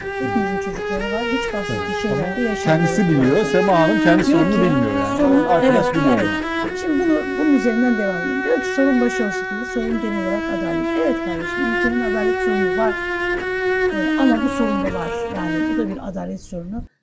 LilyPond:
\new Staff \with { instrumentName = "cello" } { \time 4/4 \tempo 4 = 121 g'4. gis'8 ais'4 gis'4~ | gis'8 g'2 gis'4 dis'8~ | dis'8 cis'2 b4. | cis'8 dis'8 e'8 fis'2~ fis'8~ |
fis'1 | e'2. f'4 | fis'2 f'4 fis'4 | dis'4 cis'4 ais4 dis'4 | }